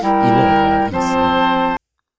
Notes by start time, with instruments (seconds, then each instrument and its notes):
0.00 bassoon G3, clarinet E4, oboe A#4, flute G5
0.90 bassoon F3, clarinet C4, oboe C5, flute A5